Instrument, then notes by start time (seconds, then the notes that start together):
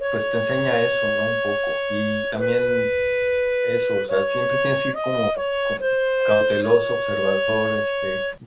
clarinet
0.00 C#5
2.37 B4
4.08 C#5
4.94 D#5
5.36 C#5
5.80 C5
6.63 C#5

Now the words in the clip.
pues te enseña eso no un poco y también eso o sea siempre tienes que ir como cauteloso observador este